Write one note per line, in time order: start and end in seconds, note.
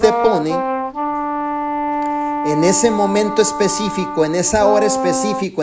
0.00 0.43 A#3
0.46 0.92 C4
0.92 4.55 D4
4.56 5.45 C4